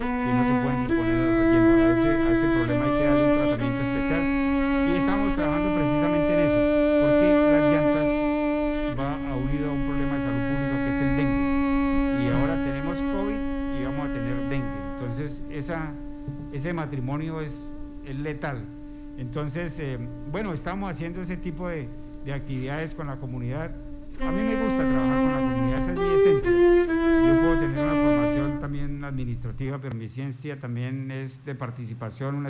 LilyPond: \new Staff \with { instrumentName = "viola" } { \time 4/4 \tempo 4 = 67 b4 e'2 d'4 | cis'2 d'2~ | d'2 cis'2~ | cis'1~ |
cis'4 d'2.~ | d'1~ | d'2. c'4~ | c'4 g'8 f'8 e'4 d'4 | }